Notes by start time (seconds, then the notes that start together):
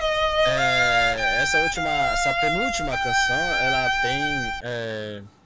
0.00 D#5
0.57 F5
1.17 G5
1.75 F5
2.91 G5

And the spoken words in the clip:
É, essa última, essa penúltima canção, ela tem é,